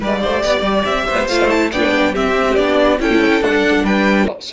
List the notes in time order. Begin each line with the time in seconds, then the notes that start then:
0.00 G3 G4 B4 D5
0.21 A3 C5
0.43 B3 D5
0.61 G3
0.84 C4 E5
1.05 B3 C5
1.28 A3 F4 F5
1.49 E4 A5
1.71 B3 D4 D5 G5
2.12 C4 G4 E5
2.55 B3 D4 D5
2.99 C#4 E4 A4 G5
3.41 D4 F#5
3.83 G3 B4 G5